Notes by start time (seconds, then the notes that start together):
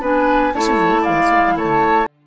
0.00 B3 D4 B4 G#5
0.54 A3 E4 C#5 A5
1.01 G#3 D5 F5
1.55 A3 C#5 A5